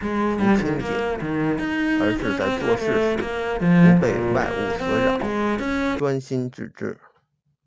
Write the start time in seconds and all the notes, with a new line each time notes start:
0.01 G#3
0.39 G3
0.60 D#3
0.80 A#3
1.21 D#3
1.59 D#4
2.21 C#4
2.41 C4
2.61 A#3
2.78 A3
3.20 A#3
3.60 F3
4.00 A#2
4.44 A#3
4.79 C4
5.21 G#3
5.59 C#4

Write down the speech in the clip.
图清净，而是在做事时。不被外物所扰，专心致志，